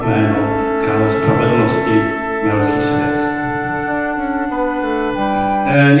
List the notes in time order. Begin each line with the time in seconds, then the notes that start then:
0.00 A3 C#4 A4 E5
2.55 D3 D4 F#5
3.85 D4
4.16 C#4
4.49 B3 B4
4.81 A3
5.13 G3 G5